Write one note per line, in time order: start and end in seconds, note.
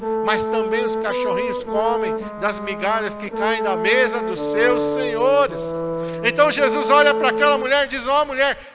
0.00 1.06 A3
1.06 1.60 B3
1.65 2.19 A3
2.19 3.28 G#3
3.30 4.34 A3
4.34 5.43 D3
5.47 6.56 E3
6.56 7.65 A3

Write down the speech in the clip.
mas também os cachorrinhos comem das migalhas que caem da mesa dos seus senhores. Então Jesus olha para aquela mulher e diz: Ó oh, mulher,